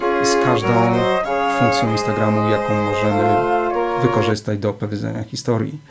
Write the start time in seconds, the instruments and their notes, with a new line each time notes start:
0.00 bassoon C#4, saxophone F4, violin G#4, flute C#5
0.59 bassoon F#3, saxophone F#4, violin A#4
0.92 violin C5, flute D#5
1.23 bassoon C#3, saxophone G#4, violin C#5, flute F5
1.84 bassoon G#3, violin C5, flute D#5
3.08 bassoon A3, saxophone F4, flute F5
3.69 bassoon A#3, violin A#4, flute C#5